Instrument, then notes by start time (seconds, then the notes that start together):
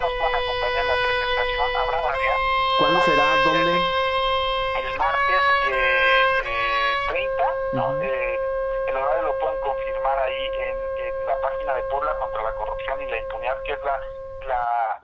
oboe
0.00 B4
2.12 C5
5.01 C#5
5.71 C5
6.44 C#5
7.13 C5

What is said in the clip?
nos puedan acompañar en la presentación. Habrá varias. ¿Cuándo será? ¿Dónde? El martes eh, eh, 30, ¿no? Eh, el horario lo pueden confirmar ahí en, en, la página de Puebla contra la corrupción y la impunidad, que es la la,